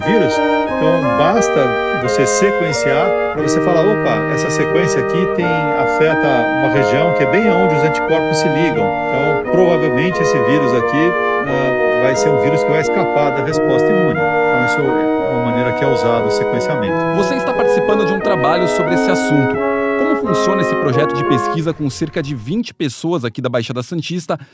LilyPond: <<
  \new Staff \with { instrumentName = "trumpet" } { \time 4/4 \tempo 4 = 89 g''4 gis''4 g''4 f''4~ | f''4 dis''2. | f''4 g''4 f''2 | g''4 f''4 dis''2 |
d''4 dis''4 f''2 | dis''4 f''4 fis''2~ | fis''4 gis''2 dis''8 e''8 | fis''4 e''4 dis''4 cis''4 | }
  \new Staff \with { instrumentName = "horn" } { \time 4/4 ais'4 c''8 d''8 dis''4.~ dis''16 c''16 | d''4 ais'2.~ | ais'2 c''4 ais'4~ | ais'4. gis'8 fis'4 b'4 |
ais'8 gis'8 fis'4 b'4 f'8 fis'16 gis'16 | fis'4 ais'2 b'4~ | b'2. fis'8 gis'8 | a'8 gis'2 fis'8 f'4 | }
  \new Staff \with { instrumentName = "trombone" } { \time 4/4 dis'4. f'8 g'4 c''4 | ais'8 gis'8 g'2. | d'4 dis'2 d'4 | dis'4 d'4 dis'4 f'4~ |
f'4 dis'2 d'4 | ais4 d'4 dis'2~ | dis'4 e'4 b8 cis'8 dis'4~ | dis'4 cis'4 c'4 cis'8 f'8 | }
  \new Staff \with { instrumentName = "tuba" } { \time 4/4 dis'8 d'8 c'4 ais4 gis4 | ais4 dis2 g4 | ais4 dis'4 gis4 ais4 | dis4 ais4 b4 gis4 |
ais4 b8 ais8 gis4 ais4 | dis4 ais4 dis'8 cis'8 b8 ais8 | gis8 fis8 e8 fis8 gis8 a8 b4 | c'4 cis'4 gis4 ais8 gis8 | }
>>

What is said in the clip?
vírus, então basta você sequenciar para você falar, opa, essa sequência aqui tem afeta uma região que é bem onde os anticorpos se ligam. Então, provavelmente esse vírus aqui uh, vai ser um vírus que vai escapar da resposta imune. Então, isso é uma maneira que é usado o sequenciamento. Você está participando de um trabalho sobre esse assunto. Como funciona esse projeto de pesquisa com cerca de 20 pessoas aqui da Baixada Santista